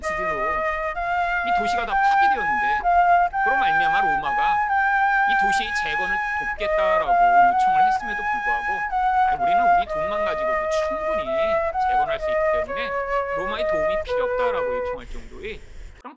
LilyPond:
\new Staff \with { instrumentName = "flute" } { \time 4/4 \tempo 4 = 128 dis''2 f''2 | g''4 gis''4 f''4 g''4~ | g''4 gis''4 g''2 | gis''2 dis''4 f''4 |
fis''4 gis''2 fis''4 | f''4 dis''2. | e''4 fis''8. e''16 dis''4 cis''4~ | cis''4 dis''4 b'2 | }